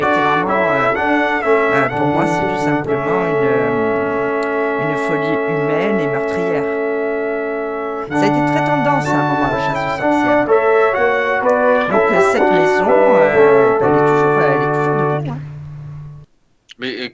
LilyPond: <<
  \new Staff \with { instrumentName = "trumpet" } { \time 4/4 \tempo 4 = 126 d''4 e''4 fis''4 e''4 | fis''2 e''2~ | e''1~ | e''1~ |
e''4 fis''2 a''4~ | a''8 g''8 fis''4 e''4 fis''4 | d''4 e''4 fis''4 e''4~ | e''4 d''2. | }
  \new Staff \with { instrumentName = "horn" } { \time 4/4 a'1~ | a'1~ | a'1~ | a'1~ |
a'1~ | a'4. d''8 cis''2 | b'4 a'8 g'8 fis'4 b'4 | a'1 | }
  \new Staff \with { instrumentName = "trombone" } { \time 4/4 fis'4 e'4 d'4 cis'4 | d'2 cis'2~ | cis'1~ | cis'1~ |
cis'4 d'2 fis'4 | e'4 d'4 a'4 fis'4~ | fis'4 e'4 d'2 | cis'4 fis'2. | }
  \new Staff \with { instrumentName = "tuba" } { \time 4/4 d'4 cis'4 d'4 a4 | d8 e8 fis8 d8 a2~ | a1~ | a1~ |
a4 d2 d'4 | cis'4 d'4 a4 ais4 | b4 cis'4 d'4 g4 | a4 d2. | }
>>